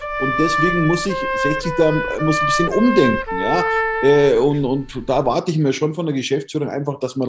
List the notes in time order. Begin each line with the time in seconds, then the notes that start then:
0.00 D5
1.08 C5
1.63 B4
2.17 D5
2.70 C5
3.26 A4